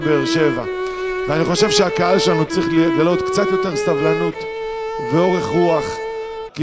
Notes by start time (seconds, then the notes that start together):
0.01 E4
0.62 F#4
1.55 G#4
1.86 A4
2.48 E4
3.10 F#4
3.70 G#4
4.34 A4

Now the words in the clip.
באר שבע. ואני חושב שהקהל שלנו צריך לגלות קצת יותר סבלנות ואורך רוח, כי